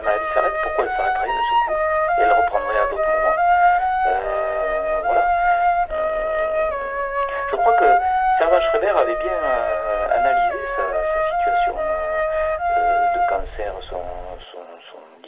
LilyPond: \new Staff \with { instrumentName = "flute" } { \time 4/4 \tempo 4 = 143 dis''2 fis''4 ais''4 | dis''4 f''4 cis''4 dis''4 | f''4 fis''4 dis''2 | f''2 dis''2 |
cis''2 f''4 fis''4 | e''4 dis''2. | f''4 cis''4 dis''4 f''4 | dis''2 f''2 | }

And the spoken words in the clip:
maladie s'arrête, pourquoi elle s'arrêterait d'un seul coup? Et elle reprendrait à d'autres moments. Euh, Voilà. je crois que Servan Schreiber avait bien euh, analysé sa, situation de cancer, son, son,